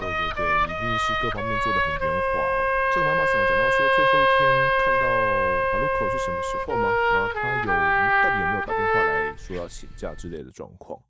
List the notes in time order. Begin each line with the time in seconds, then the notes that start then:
0.00 D#5
0.36 D5
0.68 D#5
1.36 C#5
1.99 C5
6.69 A#4
7.34 G#4
7.66 G4
8.68 A4